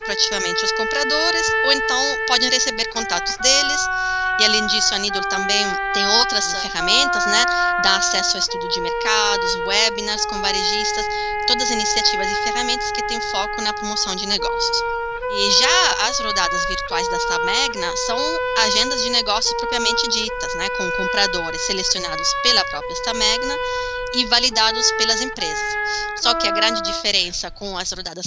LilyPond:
\new Staff \with { instrumentName = "oboe" } { \time 4/4 \tempo 4 = 71 a'2.~ a'8 g'8 | fis'2 g'2 | f'2 ais'2 | gis'1~ |
gis'4 ais'4 b'4 cis''4 | ais'4 b'2 ais'4 | b'2 cis''4 b'4~ | b'4 a'4 gis'4 e'4 | }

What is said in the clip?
proativamente os compradores ou então podem receber contatos deles e além disso, a Nidol também tem outras uhum. ferramentas, né? Dá acesso a estudo de mercados, webinars com varejistas, todas as iniciativas e ferramentas que têm foco na promoção de negócios. E já as rodadas virtuais da Stamegna são agendas de negócios propriamente ditas, né, com compradores selecionados pela própria Stamegna e validados pelas empresas. Só que a grande diferença com as rodadas